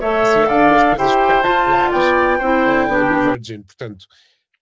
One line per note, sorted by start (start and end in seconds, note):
0.00 0.49 A3
0.00 0.97 A4
0.00 0.48 C#5
0.00 0.48 E5
0.48 0.97 D4
0.48 0.96 D5
0.48 0.96 F5
0.97 1.45 E4
0.97 1.43 G4
0.97 1.90 C5
0.97 1.42 G5
1.42 2.39 F4
1.42 1.92 F4
1.42 1.90 A5
1.90 2.40 B3
1.90 2.38 D5
1.90 3.35 G5
2.38 2.87 C4
2.38 2.90 E4
2.38 2.86 C5
2.87 3.35 B3
2.87 3.35 D4
2.87 3.35 G4